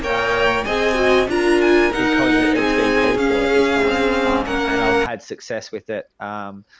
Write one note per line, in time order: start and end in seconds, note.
0.00 0.63 A#3
0.00 0.66 A#4
0.00 0.65 C#5
0.00 0.64 G5
0.64 1.27 C4
0.64 0.94 G#4
0.64 1.28 D#5
0.64 1.27 G#5
0.94 1.26 F#4
1.27 1.90 D4
1.27 1.91 F4
1.27 2.54 A#4
1.27 1.61 A#5
1.61 1.92 G#5
1.91 3.17 D#4
1.91 2.56 D#4
1.91 2.54 F#5
2.54 3.15 C4
2.54 4.44 G#4
2.54 3.17 G#5
3.15 3.78 C#4
3.15 5.06 C#4
3.15 4.44 F5
3.82 4.45 C4
4.45 5.06 A#3
4.45 5.06 A#4
4.45 5.06 F#5